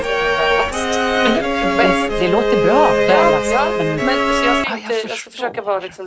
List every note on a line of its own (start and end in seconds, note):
0.00 0.69 A#3
0.00 0.69 A#4
0.00 0.72 C#5
0.00 0.71 G5
0.70 1.39 C4
0.70 4.64 G#4
0.70 1.41 D#5
0.70 1.40 F#5
1.40 2.08 C#4
1.40 2.10 C#5
1.40 2.09 F5
2.08 3.98 G#3
2.08 3.96 C5
2.08 3.97 D#5
3.96 4.64 C#4
3.96 4.64 C#5
3.96 4.64 E5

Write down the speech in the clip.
Säger man välast? Det, det, Bäst. det låter bra, välast. Ja, ja men, men, så jag ska, Ja, inte, jag jag, ska försöka vara liksom